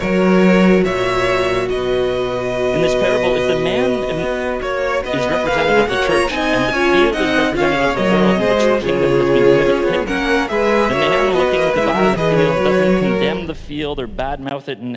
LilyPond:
<<
  \new Staff \with { instrumentName = "violin" } { \time 4/4 \tempo 4 = 143 cis''2 e''2 | dis''1~ | dis''2. cis''4 | dis''4 f''4 fis''8 ais''8 gis''4~ |
gis''4 fis''4 f''4 dis''4~ | dis''4 cis''2. | fis''4 e''2 dis''4 | e''4 dis''8 cis''2~ cis''8 | }
  \new Staff \with { instrumentName = "violin" } { \time 4/4 ais'2 cis''2 | b'1~ | b'2. cis''4 | b'2 cis''4 dis''4 |
cis''4 dis''4 cis''2 | c''4 gis'2. | ais'4 b'4 cis''4 b'4~ | b'8 ais'8 b'2 ais'4 | }
  \new Staff \with { instrumentName = "viola" } { \time 4/4 fis'1~ | fis'1~ | fis'1~ | fis'4 gis'4 fis'8 f'8 dis'4 |
f'4 dis'4 f'8 gis'8 ais'4 | gis'8 fis'8 f'2. | cis'4 gis'4 fis'2 | e'8 fis'8 gis'4 fis'2 | }
  \new Staff \with { instrumentName = "cello" } { \time 4/4 fis2 ais,2 | b,1~ | b,2 b4 ais4 | b4 ais8 gis8 ais4 c'4 |
cis'4 c'4 cis'4 fis4 | gis4 cis2 cis'8 b8 | ais4 gis4 ais4 b8 ais8 | gis8 fis8 e4 fis2 | }
>>